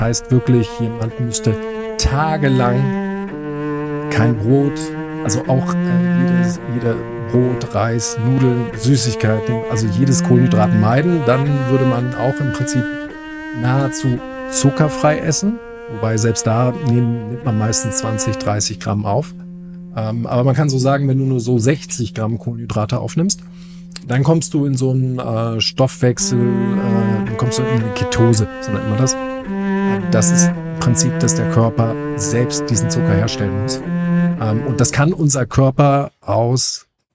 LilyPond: \new Staff \with { instrumentName = "cello" } { \time 4/4 \tempo 4 = 55 ais4 a4 g4 d4 | dis4 f4 ais,4 ais4 | a4 f4 ais8 c'8 d'4 | dis'4 c'4 ais2 |
c'4 f2.~ | f1 | g4 a8 b8 c'4 g8 f8 | e4 d4 e8 c8 f8 d8 | }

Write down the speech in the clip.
heißt wirklich, jemand müsste tagelang kein Brot, also auch äh, jedes, jeder Brot, Reis, Nudeln, Süßigkeiten, also jedes Kohlenhydraten meiden, dann würde man auch im Prinzip nahezu zuckerfrei essen. Wobei selbst da nehmen, nimmt man meistens 20, 30 Gramm auf. Ähm, aber man kann so sagen, wenn du nur so 60 Gramm Kohlenhydrate aufnimmst, dann kommst du in so einen äh, Stoffwechsel, äh, kommst du in eine Ketose, so nennt man das. Äh, das ist im Prinzip, dass der Körper selbst diesen Zucker herstellen muss. Ähm, und das kann unser Körper aus